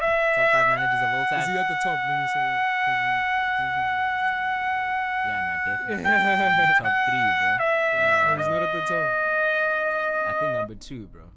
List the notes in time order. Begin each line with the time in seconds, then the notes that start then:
0.00 E5
0.77 F#5
6.03 G5
6.83 F#5
7.59 E5
8.37 D#5